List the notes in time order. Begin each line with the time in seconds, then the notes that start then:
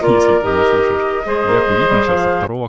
0.00 A#3 F4 A#4 D5
0.41 D#3 G4 D#5
1.24 G#3 G#4 C5
1.46 A#3
1.65 G#3
1.87 G3
2.06 F3 F5